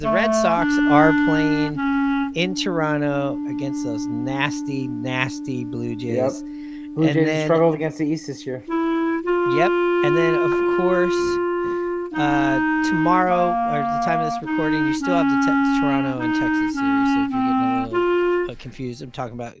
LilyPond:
\new Staff \with { instrumentName = "clarinet" } { \time 4/4 \tempo 4 = 104 a4 d'2 cis'4 | d'1~ | d'1~ | d'2. e'4 |
f'1~ | f'4 dis'2 ais4~ | ais4 dis'4 cis'2 | dis'4 cis'4 c'4 f'4 | }